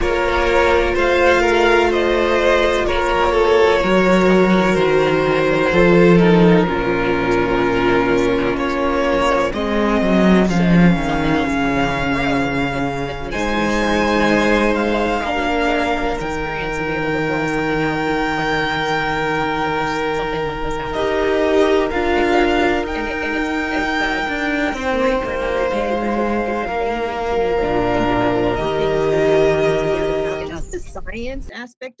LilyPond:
<<
  \new Staff \with { instrumentName = "violin" } { \time 4/4 \tempo 4 = 63 cis''4 f''4 dis''4 cis''4~ | cis''4 c''4. ais'4.~ | ais'4 cis''4 dis''4 f''4~ | f''2 gis''4. f''8~ |
f''4 g''2.~ | g''2 dis''4 f''4 | g''2. f''4~ | f''2 dis''2 | }
  \new Staff \with { instrumentName = "violin" } { \time 4/4 ais'4 c''8 ais'8 c''4 ais'8 a'8 | ais'2 a'4 f'4~ | f'2 gis'2~ | gis'2 c''2 |
ais'1~ | ais'1~ | ais'2 c''2 | ais'1 | }
  \new Staff \with { instrumentName = "viola" } { \time 4/4 f'1 | fis'2 f'8 dis'8 cis'4~ | cis'2 c'4 cis'4~ | cis'2 dis'2 |
d'4 dis'2.~ | dis'2 g'4 f'4 | dis'1~ | dis'4 d'4 g'2 | }
  \new Staff \with { instrumentName = "cello" } { \time 4/4 ais4 a2 ais4 | fis4 dis4 f4 ais,4~ | ais,4 ais4 gis8 fis8 f8 dis8 | cis2 gis2 |
ais4 dis2.~ | dis2 dis'4 d'4 | dis'4. d'8 c'8 ais8 gis4 | ais4 ais,4 dis2 | }
>>